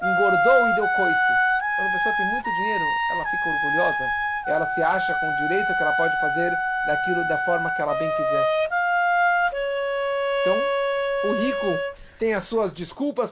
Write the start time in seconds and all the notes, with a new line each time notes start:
0.00 F5
0.79 F#5
1.60 G#5
2.43 A#5
3.24 G#5
4.43 F#5
7.86 D#5
8.70 F5
9.51 C#5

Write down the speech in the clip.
engordou e deu coice. Quando a pessoa tem muito dinheiro, ela fica orgulhosa. Ela se acha com o direito que ela pode fazer daquilo da forma que ela bem quiser. Então, o rico tem as suas desculpas